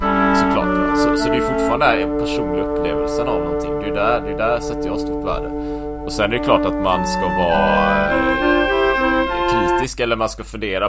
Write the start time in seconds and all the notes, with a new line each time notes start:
0.00 G3 C#4 E4 A4
0.57 F#3 D4 A4 D5
0.87 D3
1.18 A3 E5
1.48 C#4
1.75 D3 D4 F#5
6.31 D4
6.90 F#3 A5
7.48 G3 B4 G5
8.08 C4 E4 C5
8.38 D4 F4
8.66 E4 G4
8.95 C4 E4
9.24 F4 A5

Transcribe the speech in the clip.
Såklart va. Så, så det är fortfarande den personliga upplevelsen av någonting. Det är där, det är där sätter jag stort värde. Och sen är det klart att man ska vara eh, kritisk eller man ska fundera